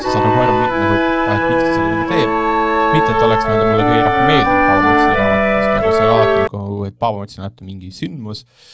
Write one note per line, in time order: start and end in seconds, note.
0.00 0.68 D#4
0.00 0.68 F#4
0.00 2.06 B4
0.00 0.70 A5
0.68 1.37 E4
0.68 3.07 E4
0.68 2.07 G#5
1.38 2.07 E3
2.06 3.77 A3
2.06 3.77 C#5
2.06 3.44 A5
3.07 4.43 A4
3.44 3.77 E5
3.77 4.10 D4
3.77 5.81 D5
3.77 4.44 F#5
4.10 4.43 C#4
4.43 4.77 B3
4.43 5.12 D4
4.43 4.78 G5
4.81 5.15 A3
4.81 5.14 F#5
5.12 5.82 G3
5.12 5.80 B4
5.12 6.47 E5
5.80 6.47 A3
5.80 6.14 A4
5.80 6.47 C#5
6.14 6.47 G4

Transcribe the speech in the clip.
sa saad nagu aru, nagu, et miks ta selle nagu teeb mitte, et oleks nii-öelda mulle kõige rohkem meeldinud Paavo Matsini raamatutest, aga see oli alati nagu, et Paavo Matsin on alati mingi sündmus.